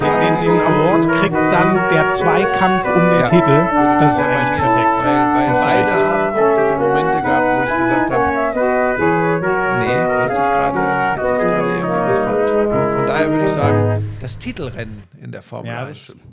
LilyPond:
<<
  \new Staff \with { instrumentName = "flute" } { \time 4/4 \tempo 4 = 137 gis'4 b'4. cis''8 dis''4 | cis''4. fis''4 d''4 e''8~ | e''8 fis''4 gis''4 a''4 fis''8~ | fis''4. e''2 fis''8~ |
fis''4. gis''4 fis''8 e''8 dis''8~ | dis''8 cis''2 dis''4 f''8~ | f''8 fis''4 dis''4 cis''4. | b'4 ais'2 gis'4 | }
  \new Staff \with { instrumentName = "trumpet" } { \time 4/4 dis'4 gis'4. ais'8 b'4 | ais'4 b'8 cis''4 b'4 a'8~ | a'4. b'4 a'4.~ | a'8 b'2 a'8 g'8 fis'8~ |
fis'8 b'2 cis''4 b'8~ | b'4. ais'4 b'8 ais'8 gis'8~ | gis'8 ais'4 fis'8 gis'4 dis'4~ | dis'4 e'4 dis'2 | }
  \new Staff \with { instrumentName = "saxophone" } { \time 4/4 b4 dis'4 e'4 fis'4~ | fis'2.~ fis'8 e'8~ | e'8 d'2 e'4 d'8~ | d'2~ d'8 cis'4.~ |
cis'8 dis'4 e'8 dis'8 cis'4 fis'8~ | fis'8 gis'4 fis'2 cis'8~ | cis'4. b4. ais4~ | ais8 gis2 g8 b4 | }
  \new Staff \with { instrumentName = "tuba" } { \time 4/4 gis4. fis8 e4 dis8 e8 | fis4 gis8 ais8 fis8 b4 cis'8~ | cis'8 d'4 b4 cis'4 d'8~ | d'8 b4 g4 a4 ais8~ |
ais8 b4 e'4 ais4 b8~ | b8 e4 fis4 b4 cis'8~ | cis'8 fis4 b8 f4. g8 | gis4 cis4 dis4 gis,4 | }
>>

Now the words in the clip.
Den, den, den Award Saison. kriegt dann der Zweikampf um den ja, Titel. Würde, das, das, ist wäre bei mir perfekt. so. Weil, weil Hast beide haben auch diese Momente gehabt, wo ich gesagt habe, nee, jetzt ist gerade, jetzt ist gerade irgendwie was falsch. Von daher würde ich sagen, das Titelrennen in der Formel Ja, das 1 stimmt.